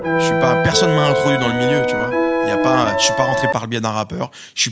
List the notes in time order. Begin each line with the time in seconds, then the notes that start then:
0.00 E3 E4 B4 G5
0.71 A3 C5 F#5
1.41 B3 D#4 B4
2.10 E4 G#5
2.47 D#4
2.83 C#4 C#5 A5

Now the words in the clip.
Je suis pas personne m'a introduit dans le milieu, tu vois. Il y a pas je suis pas rentré par le biais d'un rappeur, je suis